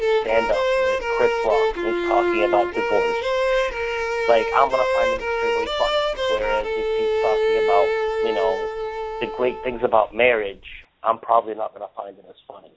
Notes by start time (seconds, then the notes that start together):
0.00 A4
0.27 A#4
0.52 C5
1.00 A#4
1.49 A4
1.75 F4
2.72 A#4
3.21 C5
3.70 A#4
4.69 C5
5.19 A#4
5.66 D5
6.16 C5
6.41 A#4
6.63 A4